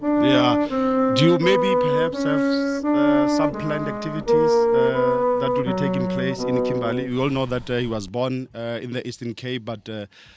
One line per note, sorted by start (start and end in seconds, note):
0.00 0.69 D4
0.69 1.39 C4
1.39 2.10 B3
2.11 2.82 C#4
2.82 3.52 D4
3.52 4.22 G#3
4.26 4.92 A#3
4.92 5.62 B3
5.65 6.35 F#3
6.35 7.06 B2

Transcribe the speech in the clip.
Yeah. Do you maybe perhaps have uh, some planned activities uh, that will be taking place in Kimberley. We all know that uh, he was born uh, in the Eastern Cape but uh,